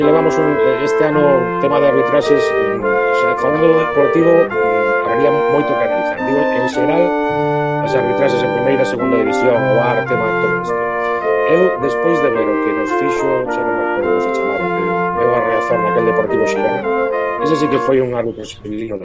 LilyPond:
<<
  \new Staff \with { instrumentName = "trumpet" } { \time 4/4 \tempo 4 = 107 c''2. d''4 | dis''4 f''4 d''4. dis''8 | f''4 g''2 a''4 | fis''2 g''2 |
e''8 f''8 g''4 f''4 d''4 | dis''4 d''4 c''2 | ais'4 f''2 d''4 | c''8 d''8 dis''8 g''8 f''8 dis''8 cis''4 | }
  \new Staff \with { instrumentName = "horn" } { \time 4/4 g'4 a'2 ais'4~ | ais'4 c''4 ais'2 | c''4 ais'4 d''4 c''4 | a'2 b'2 |
g'4 c''8 ais'8 a'4 ais'4 | c''4 ais'2 a'4 | f'4. g'8 a'4 ais'4 | a'4 ais'4 c''4 ais'4 | }
  \new Staff \with { instrumentName = "trombone" } { \time 4/4 e'2 f'2 | g'4 f'2 g'4 | f'2~ f'8 d'8 dis'4 | d'1 |
c'8 d'8 e'4 f'2~ | f'2 g'4 f'8 dis'8 | d'4 c'4 f'2~ | f'4 dis'8 d'8 c'8 f'4. | }
  \new Staff \with { instrumentName = "tuba" } { \time 4/4 c'4 a4 f4 ais4 | a8 g8 a4 ais4 a8 g8 | a4 ais2 c'4 | d'4 d4 g2 |
c'4 c4 f4 ais4 | a4 ais4 dis'4 f'4 | ais4 a4 f4 ais4 | f4 g4 a4 ais4 | }
>>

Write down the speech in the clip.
levamos un, eh, este ano tema de arbitraxes, mm, falando do deportivo, mm, habería moito que analizar. Digo, en xeral, as arbitraxes en primeira e segunda división, o VAR, tema, todo isto. Eu, despois de ver o que nos fixo, xa non me acordo como se chamaba, que veo a reazor naquel Deportivo Xirona, ese sí que foi un árbitro sevillino de